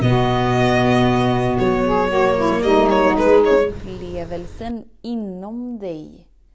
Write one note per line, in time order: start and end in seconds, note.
0.00 1.57 B2
0.00 2.11 B3
0.00 1.85 F#4
0.00 1.57 D#5
1.58 2.63 F#3
1.58 2.62 C#5
1.85 2.08 G#4
2.08 3.15 A#3
2.08 2.34 F#4
2.35 2.61 E4
2.62 3.15 G3
2.62 3.67 D#4
2.62 2.88 D#5
2.90 3.16 C#5
3.15 3.68 G#3
3.15 3.43 B4
3.44 3.71 C#5